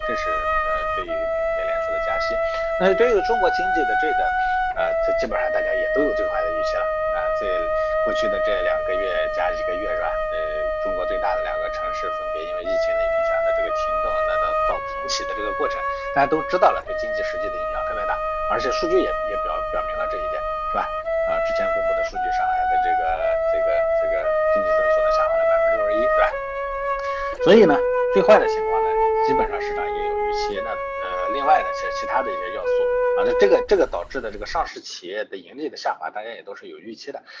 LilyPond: \new Staff \with { instrumentName = "flute" } { \time 4/4 \tempo 4 = 57 dis''4 e''2 fis''4~ | fis''8 e''8 dis''2.~ | dis''1 | e''4 dis''4 cis''2 |
dis''1 | e''4 fis''4 e''4 dis''4 | e''8 dis''8 cis''4 b'4 a'4 | gis'4 cis''2 b'4 | }